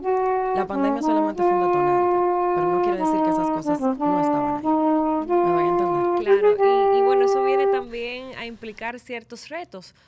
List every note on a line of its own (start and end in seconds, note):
0.00 0.65 F#4
0.70 0.99 C#4
0.99 1.32 D#4
1.34 2.96 F4
2.96 3.61 D#4
3.62 3.78 D4
3.78 3.95 C4
3.96 4.60 D4
4.60 5.25 D#4
5.25 6.23 F4
6.24 6.38 G4
6.38 6.55 G#4
6.55 7.85 G4